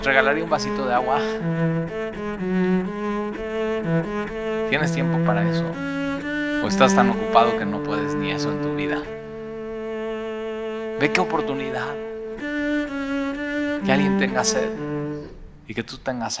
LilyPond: \new Staff \with { instrumentName = "cello" } { \time 4/4 \tempo 4 = 126 a4 gis4 a4 e4 | a8 gis8 fis4 gis4 a4 | e8 gis8 a4 e2 | cis'4 d'4 g4 a4 |
d2. a4~ | a1~ | a2 d'4 cis'4 | d'4 g4 a4 d4 | }